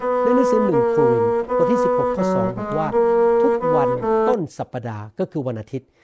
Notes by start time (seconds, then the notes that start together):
0.00 B3
0.71 A#3
1.48 B3
2.16 F#3
2.56 G#3
2.91 A#3
3.59 B3
4.01 A3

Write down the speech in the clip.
ในหนังสือหนึ่งโคริน บทที่ 16 ข้อ 2 บอกว่า ทุกวันต้นสัปปดาห์ก็คือวันอาทิตย์